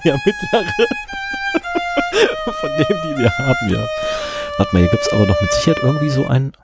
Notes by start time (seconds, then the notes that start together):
0.00 G#5
1.07 G5
1.63 F5
2.12 D#5
3.16 F5
3.71 D#5
4.19 D5